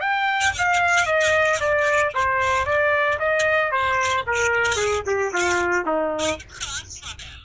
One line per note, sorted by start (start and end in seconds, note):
0.00 0.53 G5
0.57 1.06 F5
1.06 1.59 D#5
1.59 2.12 D5
2.14 2.65 C5
2.65 3.18 D5
3.19 3.71 D#5
3.71 4.24 C5
4.26 4.76 A#4
4.76 5.02 G#4
5.06 5.32 G4
5.33 5.86 F4
5.86 6.39 D#4